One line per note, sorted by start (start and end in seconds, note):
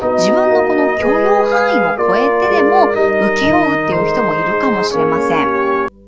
0.00 0.49 B3
0.00 0.98 D#4
0.00 0.99 F#4
0.00 1.49 D#5
0.49 0.98 A#3
0.99 1.97 G#3
0.99 1.97 G#4
0.99 1.97 B4
1.50 1.97 F5
1.97 2.46 A#3
1.97 2.94 F4
1.97 4.44 A#4
1.97 2.95 D5
2.47 2.95 G#3
2.94 3.44 G3
2.94 4.90 D#4
2.94 3.91 D#5
3.44 3.93 D#3
3.91 4.93 G#3
3.91 4.90 C5
4.44 5.42 G#4
4.90 5.88 A#3
4.90 5.88 C#4
4.90 5.88 C#5
5.42 5.88 G4